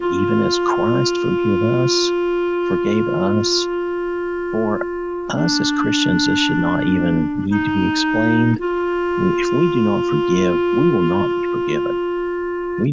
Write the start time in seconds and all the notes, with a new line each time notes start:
0.00 F4
5.33 D4
7.49 D#4
8.58 F4